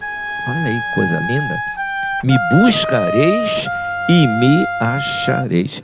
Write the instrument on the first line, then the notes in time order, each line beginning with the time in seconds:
clarinet
0.00 G#5
1.76 G5
2.28 F5
2.71 D#5
3.63 F5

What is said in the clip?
Olha aí, coisa linda. Me buscareis e me achareis.